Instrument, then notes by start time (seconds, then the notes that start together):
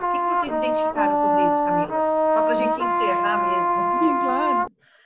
trombone
0.00 F4
0.47 D#4
0.94 D4
1.88 D#4
2.79 F4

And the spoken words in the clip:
O que, que vocês identificaram sobre isso, Camila? Só para a gente encerrar mesmo. Sim, claro.